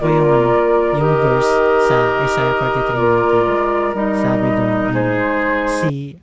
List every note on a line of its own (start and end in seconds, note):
0.00 0.97 A#3
0.00 0.98 F4
0.00 4.93 A#4
0.00 0.98 D5
0.97 2.94 D#3
0.97 2.95 G4
0.97 2.95 D#5
2.95 3.46 A#3
2.95 3.94 F4
2.95 3.93 D5
3.46 3.93 G#3
3.93 4.92 G3
3.93 5.90 D#4
3.93 4.93 D#5
4.93 5.90 G#3
4.93 5.90 G#4
4.93 5.90 C5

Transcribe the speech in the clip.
ko yung ano, yung verse sa Isaiah 43:19. Sabi doon, ano, See,